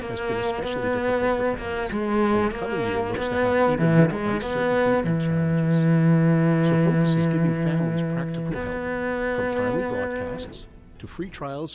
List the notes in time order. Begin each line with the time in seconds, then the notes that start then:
0.00 A#3
0.63 B3
1.58 A#3
1.91 G#3
2.51 A#3
3.17 B3
3.78 E3
4.11 G#3
4.41 B3
5.04 E3
8.54 B3